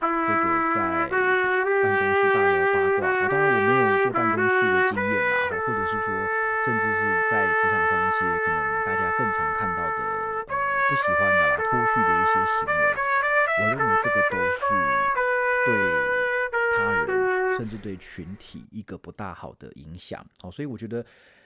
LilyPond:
\new Staff \with { instrumentName = "trumpet" } { \time 4/4 \tempo 4 = 109 e'2 fis'4 g'4~ | g'4. fis'8 g'4. e'8 | fis'4 b'4 a'2~ | a'1~ |
a'2. cis''4 | d''4 a'2 d''8 cis''8 | d''8 e''8 a'8 d''8 b'8 cis''4 b'8~ | b'2 ais'4 fis'4 | }